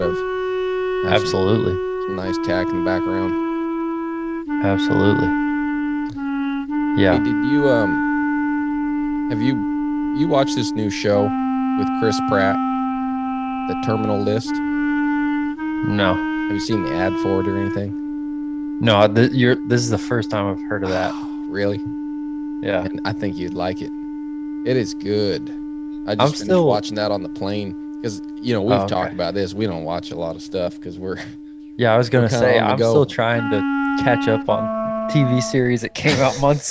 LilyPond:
\new Staff \with { instrumentName = "clarinet" } { \time 4/4 \tempo 4 = 54 fis'2 e'2 | d'4. cis'8 d'2~ | d'2 c'2~ | c'4 d'4 dis'4 e'4 |
d'1~ | d'1~ | d'1~ | d'2 cis'4 a4 | }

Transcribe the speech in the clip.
of. Have some- absolutely Some, nice tack in the background. absolutely yeah did you um have you you watched this new show with Chris Pratt, the Terminal List? no Have you seen the ad for it or anything? no th- you're this is the first time i've heard of that really? yeah And I think you'd like it. It is good. I just I'm finished still- watching that on the plane because you know we've Oh, talked okay. about this. We don't watch a lot of stuff because we're yeah i was gonna say i'm go. still trying to catch up on tv series that came out months